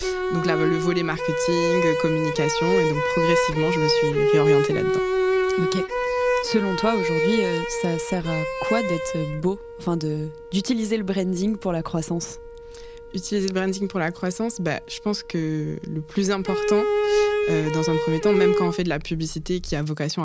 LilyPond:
\new Staff \with { instrumentName = "violin" } { \time 4/4 \tempo 4 = 102 fis'2 b'2 | ais'4 b'4 ais'4 gis'4 | fis'2 b'4 ais'4~ | ais'2 c''2 |
ais'1~ | ais'1~ | ais'1 | gis'2 ais'4 gis'4 | }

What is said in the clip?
Donc là, le volet marketing, communication. Et donc progressivement, je me suis réorientée là-dedans. Ok. Selon toi, aujourd'hui, euh, ça sert à quoi d'être beau? Enfin, d'utiliser le branding pour la croissance? Utiliser le branding pour la croissance, bah, je pense que le plus important, euh, dans un premier temps, même quand on fait de la publicité qui a vocation